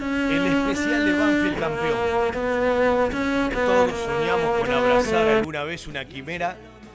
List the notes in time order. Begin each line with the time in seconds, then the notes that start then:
0.00 C#4
0.74 D4
1.58 A#3
2.33 B3
3.11 C#4
3.53 B3
3.89 A#3
4.65 B3
5.05 A3